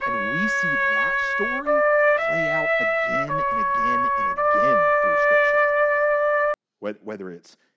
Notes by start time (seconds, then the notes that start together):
0.00 C#5
1.65 D5
2.18 E5
3.28 C#5
4.36 D5